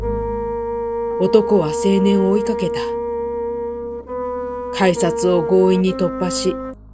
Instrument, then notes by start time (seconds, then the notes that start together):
bassoon
0.00 A#3
4.06 B3
4.94 A#3
5.85 C4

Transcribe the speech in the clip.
男は青年を追いかけた。改札を強引に突破し、